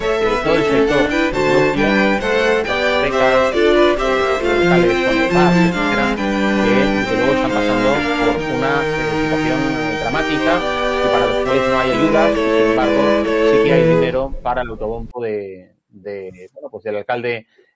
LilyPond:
<<
  \new Staff \with { instrumentName = "violin" } { \time 4/4 \tempo 4 = 136 e''2 fis''8 g''8 a''4 | g''4 fis''4 g''4 e''4 | d''4 e''4 f''4 g''4 | a''4 f''4 g''2~ |
g''4 f''2 g''4~ | g''1~ | g''2 e''4. d''8 | cis''4 d''4 cis''4 b'4 | }
  \new Staff \with { instrumentName = "violin" } { \time 4/4 cis''8 b'8 a'4. b'8 c''4 | b'4 c''4 d''4 c''4 | a'8 b'8 c''2.~ | c''2 b'2 |
c''2 ais'2~ | ais'2.~ ais'8 c''8 | d''2 c''4 b'4 | a'4 b'4 a'4. gis'8 | }
  \new Staff \with { instrumentName = "viola" } { \time 4/4 a'4 e'8 cis'8 d'8 e'8 fis'4 | d'4 a'4 g'2 | f'4 g'4 f'4. e'8 | f'8 e'8 d'8 c'8 d'2 |
dis'2 d'4 dis'4~ | dis'2. g'4~ | g'2. e'4~ | e'1 | }
  \new Staff \with { instrumentName = "cello" } { \time 4/4 a8 b8 cis'8 a8 d'4 d4 | g4 a4 b4 c'4 | d'4 c'8 ais8 a8 f8 c'4 | f4 gis4 g2 |
c'4 gis4 ais4 dis4~ | dis2. dis'4 | b2 c'4 gis4 | a4 gis4 a4 e4 | }
>>